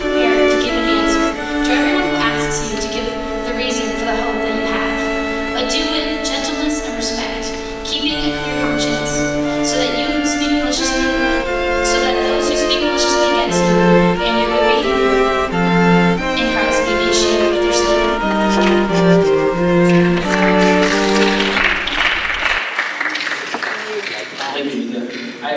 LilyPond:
<<
  \new Staff \with { instrumentName = "violin" } { \time 4/4 \tempo 4 = 89 d''4 e''4 fis''2 | e''1~ | e''1 | fis''2 f''2 |
g''4 f''4 dis''4 d''4 | c''4 d''4 e''4 f''4 | g''4 f''8 dis''8 d''4 dis''4 | d''8 c''4. d''4 ais'4 | }
  \new Staff \with { instrumentName = "violin" } { \time 4/4 a'1~ | a'1~ | a'1~ | a'1 |
c''2. ais'4 | a'4 ais'8 a'8 g'4 a'4 | c''2 ais'2~ | ais'2 a'4 g'4 | }
  \new Staff \with { instrumentName = "viola" } { \time 4/4 fis'4 e'4 d'2 | cis'1~ | cis'1 | d'1 |
e'4 f'2.~ | f'2 c'2 | dis'4 f'2 dis'8 f'8 | g'4 f'4 d'2 | }
  \new Staff \with { instrumentName = "cello" } { \time 4/4 d'4 cis'4 d'4 d4 | a1~ | a1 | d2. d'4 |
c'8 ais8 a2 ais4 | f4 ais4 c'4 f4 | c'8 ais8 a4 ais8 a8 g4 | f8 dis8 f4 fis4 g4 | }
>>